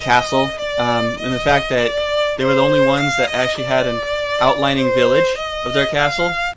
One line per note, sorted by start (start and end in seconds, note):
0.00 0.58 D#5
0.58 1.17 D5
1.17 1.76 D#5
1.78 2.37 D5
2.39 2.97 C5
2.97 3.26 F5
3.26 3.56 D#5
3.56 4.75 D5
4.76 5.35 C5
5.35 5.94 D#5
5.97 6.53 F5